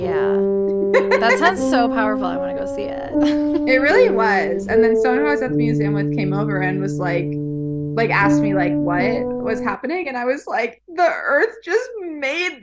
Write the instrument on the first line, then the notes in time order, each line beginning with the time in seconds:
tuba
0.00 G3
1.56 C4
2.31 C#4
3.12 D4
3.89 G3
4.69 A3
5.46 D3
8.21 D4
8.97 B3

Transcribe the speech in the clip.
Oh yeah. that sounds so powerful. I want to go see it. It really was. And then someone who I was at the museum with came over and was like, like asked me like what was happening, and I was like, the Earth just made